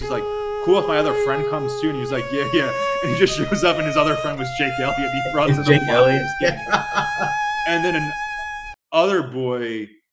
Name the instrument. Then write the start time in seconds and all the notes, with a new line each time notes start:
violin
0.01 G#4
2.14 C#5
3.27 D#5
4.37 F5
5.47 G5
6.56 G#5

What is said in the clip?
He's like, Cool if my other friend comes too. And he was like, Yeah, yeah. And he just shows up and his other friend was Jake Elliott. He brought It's to the Jake Elliott. Flyers game. And then an other boy